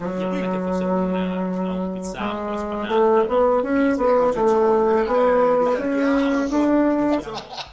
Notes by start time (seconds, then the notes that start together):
0.00 F#3
2.18 G#3
2.88 A3
3.28 B3
3.62 C#4
3.97 B3
4.34 A3
5.06 B3
5.77 C#4
6.49 D4